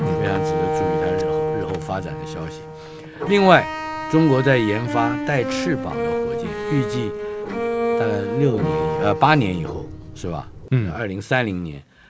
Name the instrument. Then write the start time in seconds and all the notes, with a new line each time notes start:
double bass
0.00 D#3
3.26 D#4
4.85 D4
5.37 C4
5.91 A#3
6.44 G#3
7.52 A#3
8.60 D#3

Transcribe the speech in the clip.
非常值得注意它日后日后发展的消息。另外，中国在研发带翅膀的火箭，预计大概六年以呃八年以后是吧？嗯二零三零年